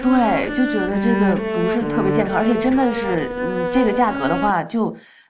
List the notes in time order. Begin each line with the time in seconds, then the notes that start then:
0.00 C#4
0.46 D4
0.92 G3
1.37 A3
1.81 D3
2.27 A3
2.73 A#3
3.18 B3
4.08 C#4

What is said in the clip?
对，就觉得这个不是特别健康，而且真的是，嗯，这个价格的话，就